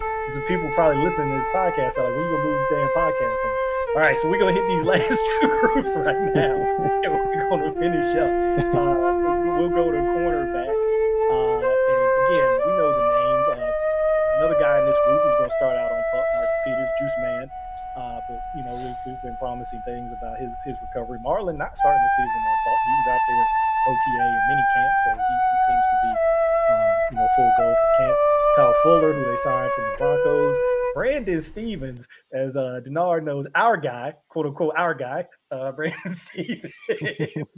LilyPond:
\new Staff \with { instrumentName = "flute" } { \time 4/4 \tempo 4 = 62 a'2 c''2 | ais'4 a'4 g'2 | f'2. a'4 | c''4 d''4 dis''4 d''4 |
e''2 fis''2~ | fis''2~ fis''8 g''8 a''4~ | a''4 g''4 fis''4 e''4 | fis''8 e''8 d''4 cis''4 b'4 | }